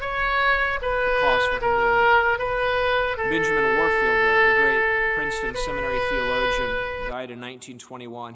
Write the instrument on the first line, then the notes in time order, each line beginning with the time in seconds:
oboe
0.00 C#5
0.81 B4
1.61 A#4
2.38 B4
3.17 A4
5.54 B4